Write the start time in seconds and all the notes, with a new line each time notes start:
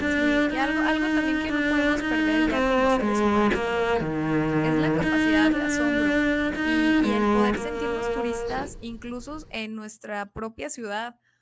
0.00 D4
0.50 D#4
1.49 D4
2.00 D#4
2.50 C4
3.00 G#3
3.54 A#3
4.00 D#3
5.03 D#4
5.52 D4
6.55 D#4
7.03 G#3
7.56 A#3